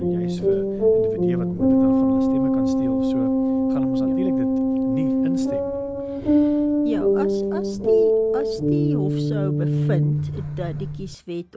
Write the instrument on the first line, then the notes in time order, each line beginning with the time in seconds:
tuba
0.00 F3
0.41 G3
0.79 A3
1.16 F3
1.59 C4
5.44 C#4
6.25 D4
6.99 G3
7.83 A3
8.58 D3